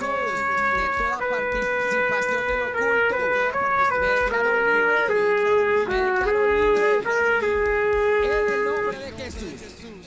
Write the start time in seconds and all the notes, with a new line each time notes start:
0.00 C#5
1.19 B4
2.74 A#4
3.12 B4
3.52 C#5
3.90 B4
4.31 A#4
5.09 G#4
5.87 F#4
6.26 G#4
7.04 A#4
7.41 G#4